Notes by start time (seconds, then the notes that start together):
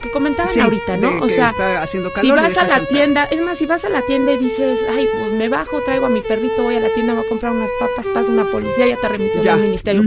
0.00 A#4
1.19 A4
1.50 B4
1.79 C#5
3.87 B4
4.43 A4
5.66 B4
6.23 A4
7.42 B4
8.02 G4
8.62 C5
8.92 B4
9.18 A4